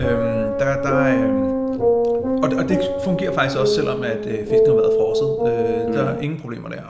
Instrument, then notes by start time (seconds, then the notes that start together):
tuba
0.01 C#4
0.90 C4
1.79 A#3
2.22 C4
2.69 C#4
3.57 G#3
4.49 A3
5.37 A#3